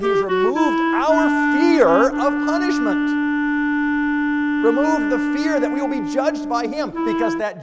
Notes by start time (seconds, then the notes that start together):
0.01 G4
0.26 F#4
0.52 E4
1.06 D4
1.82 C#4
2.08 D4
6.92 E4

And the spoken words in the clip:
He has removed our fear of punishment. Removed the fear that we will be judged by Him because that